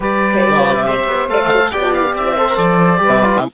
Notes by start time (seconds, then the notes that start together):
0.00 G3 G4 B4 D5
0.85 C4 C5 E5
1.06 B3
1.27 A3 A4 F5
1.70 B3 G4 D5 G5
1.93 F5
2.14 C4 E5
2.36 A4 C5
2.49 A#4
2.56 F3 A4 D5
2.97 G3 G4 B4
3.22 F4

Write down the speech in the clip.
Okay, Well, well, uh, take your pick which one is which. Well, I'm,